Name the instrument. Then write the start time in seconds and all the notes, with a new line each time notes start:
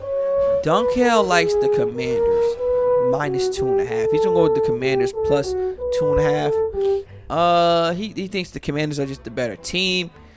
horn
0.00 C#5
0.66 B4
0.99 A#4
1.27 G#4
1.94 A#4
2.56 B4
3.23 F#4
3.55 G4
3.86 A4
4.80 G4
5.13 A4
5.43 F#4
5.78 B4
6.41 A4
6.72 G4